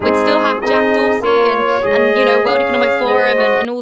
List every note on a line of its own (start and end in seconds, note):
0.00 0.59 G#3
0.00 0.62 C4
0.00 0.57 D#4
0.00 0.61 G#4
0.61 1.20 C4
0.61 1.22 D#4
0.61 1.23 G#4
0.61 1.22 D#5
1.20 1.81 A#3
1.20 1.82 F4
1.20 1.54 A#4
1.20 1.85 C#5
1.56 2.14 C#5
1.82 2.45 G#3
1.82 3.35 G#4
1.82 2.45 D#5
2.14 2.42 C5
2.42 3.03 C#4
2.42 3.03 C#5
2.42 3.07 F5
3.03 3.64 G#3
3.03 3.65 C5
3.03 3.65 D#5
3.37 3.65 F#4